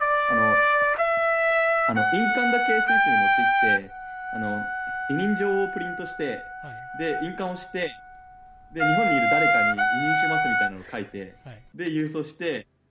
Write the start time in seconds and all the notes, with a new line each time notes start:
0.00 D5
0.97 E5
1.95 F#5
2.87 G5
3.81 F#5
8.79 F5
9.77 F#5